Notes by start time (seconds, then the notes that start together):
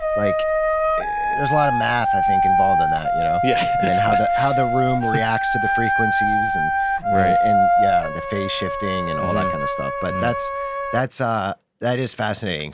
0.00 D#5
1.00 G#5
2.00 G5
3.03 F5
4.99 G5
7.01 F5
8.01 C#5